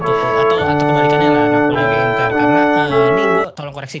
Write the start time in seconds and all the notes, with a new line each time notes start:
0.00 A3 E4 A4 C#5
0.57 D3 D4 F#5
1.17 D4
1.74 C#4 E4 G5
2.31 D4 F#5
2.88 A3 C#4 E5
3.19 G4